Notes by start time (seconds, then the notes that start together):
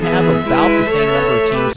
0.00 E3 B3 G#4 E5
0.43 G#3 E4 B4
0.86 A3 A4 C#5
1.09 B3
1.31 A3
1.52 G4 B4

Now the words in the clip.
have about the same number of teams